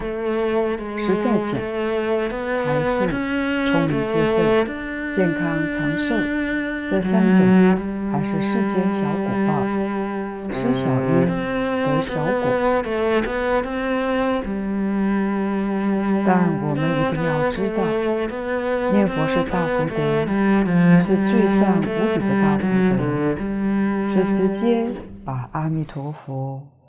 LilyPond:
\new Staff \with { instrumentName = "cello" } { \time 4/4 \tempo 4 = 77 a4 gis4 a4 b4 | cis'4 a4 d'2~ | d'4 fis4 g2~ | g4. c4 c'4 b8~ |
b8 a8 b8 c'4 g4.~ | g4. c'8 b8 a4 b8~ | b8 c'8 b8 a8 g8 f8 g4 | a8 g8 fis8 d8 g2 | }